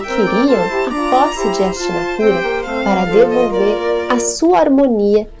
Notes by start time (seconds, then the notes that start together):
0.00 A#4 E5 G5
0.07 C4
0.26 D5
0.47 F4 A4 C5 A5
0.68 E4 G4
0.89 D4 F4 D5 A#5
1.35 E4 G4 C5
1.75 F4 A5
2.19 C4 G4 G5
2.42 A#3
2.62 A3 C4 F5
2.85 G3
3.05 F3 F4 A4
3.30 D#5
3.49 A#3 A#4 D5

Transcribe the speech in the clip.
queriam a posse de Hastinapura para devolver a sua harmonia